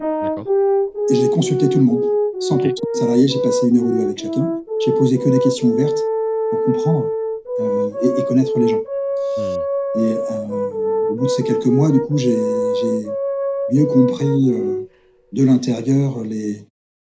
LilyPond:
\new Staff \with { instrumentName = "horn" } { \time 4/4 \tempo 4 = 129 dis'4 g'4 gis'4 fis'4 | gis'4 fis'4 ais'4 b'4 | fis'4 e'4 a'4 b'4 | a'1 |
b'4 cis''4 a'4 cis''4~ | cis''2~ cis''8 b'8 a'4 | b'8 a'8 gis'8 ais'8 b'2 | cis''4. b'4 ais'8 fis'4 | }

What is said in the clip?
D'accord. Et j'ai consulté tout le monde. 100 % OK. de salariés, j'ai passé 1 heure ou 2 avec chacun. J'ai posé que des questions ouvertes pour comprendre, heu et et connaître les gens. Mmh. Et heu, au bout de ces quelques mois, du coup, j'ai mieux compris, heu, de l'intérieur les